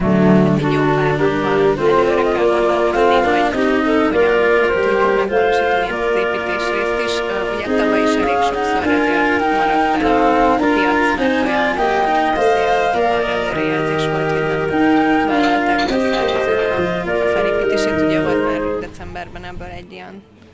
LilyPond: <<
  \new Staff \with { instrumentName = "flute" } { \time 4/4 \tempo 4 = 102 d'4 a'4 ais'4 c''8 d''16 dis''16 | d''4 f''4 dis''4 d''4 | c''4 f''4 d''2~ | d''4 dis''4 f''8 fis''8 gis''4 |
g''4 f''4 ais''4 gis''4 | g''4 f''4. dis''4.~ | dis''4 g''4 f''4 dis''4~ | dis''4 d''4 dis''4 c''4 | }
  \new Staff \with { instrumentName = "clarinet" } { \time 4/4 a4 fis'4 g'4 f'4~ | f'2 g'8 a'8 ais'4~ | ais'4 c''4 ais'2~ | ais'4 gis'2 ais'4~ |
ais'4 a'4 ais'4 c''8 d''8 | dis''2 d''4 ais'4~ | ais'2. c''4~ | c''4 ais'2~ ais'8 gis'8 | }
  \new Staff \with { instrumentName = "cello" } { \time 4/4 fis4 d'2 c'4 | ais4 c'8 d'8 dis'4 f'4 | g'4 f'2.~ | f'4 dis'4 cis'8 dis'8 f'4 |
dis'4 c'4 f'4 dis'8 f'8 | g'8 dis'8 c''4 ais'4 g'4~ | g'4 dis'4 f'4 g'4 | f'2 dis'2 | }
  \new Staff \with { instrumentName = "tuba" } { \time 4/4 d2 g4 a4 | ais4 a8 ais8 c'4 ais4 | g4 a4 ais2~ | ais4 c'4 cis'4 d'4 |
dis'2 d'4 c'4 | ais4 a4 ais4 dis4~ | dis4 dis'4 d'4 c'8 ais8 | a8 f8 ais8 gis8 g8 dis8 gis4 | }
>>